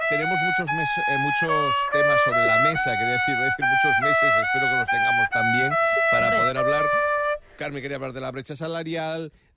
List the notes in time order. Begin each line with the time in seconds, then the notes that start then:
0.00 E5
0.21 F#5
0.66 G#5
1.48 C#5
1.91 D5
2.30 E5
2.74 F#5
3.60 G5
4.01 E5
4.42 F#5
4.87 G5
5.31 F#5
5.70 E5
6.56 D5